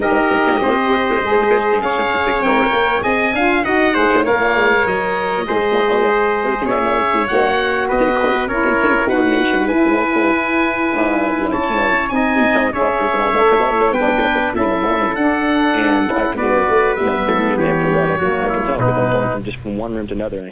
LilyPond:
<<
  \new Staff \with { instrumentName = "oboe" } { \time 4/4 \tempo 4 = 99 dis''2. f''4 | g''4 gis''4 fis''4 f''4 | dis''2. e''4 | fis''4 dis''4 cis''4 fis''4 |
gis''2. a''4 | gis''4 e''2 g''4 | e''4 fis''2 d''4 | e''4 cis''2 b'4 | }
  \new Staff \with { instrumentName = "trumpet" } { \time 4/4 ais'4 c''2 cis''4~ | cis''4 dis''8 f''8 dis''8 c''8 cis''4~ | cis''4 c''2 cis''4~ | cis''4 b'4 ais'4 b'4~ |
b'2. cis''4 | dis''4 cis''2 b'4 | a'2. b'4~ | b'8 a'8 g'4 fis'8 e'8 dis'4 | }
  \new Staff \with { instrumentName = "saxophone" } { \time 4/4 g'2 gis'2 | ais'4 gis'8 f'8 fis'8 gis'8 ais'4~ | ais'4 gis'2. | fis'2 e'4 fis'4 |
e'1 | dis'4 gis'4 a'4 d'4 | e'4 d'4. e'8 fis'4 | b2 ais4 b4 | }
  \new Staff \with { instrumentName = "tuba" } { \time 4/4 dis'4 c'4 gis4 cis'4 | c'8 ais8 c'8 d'8 dis'4 ais8 gis8 | fis4 gis2 cis'4 | ais4 b4 cis'4 dis'4 |
e'2 dis'4 cis'4 | c'4 cis'4 a4 b4 | cis'4 d'4. cis'8 b8 a8 | g8 fis8 e4 fis4 b,4 | }
>>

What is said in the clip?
the best I can. You live with it, and the best thing is simply to ignore it. Yep. Okay. Um, I think there was one oh yeah. The other thing I noticed is uh, it's in coord- it's in coordination with local, uh, like you know, police helicopters and all that. Because all I'll know is I'll get up at three in the morning, and I can hear you know they're using infrared. I can I can tell because I'm going from just from one room to another, and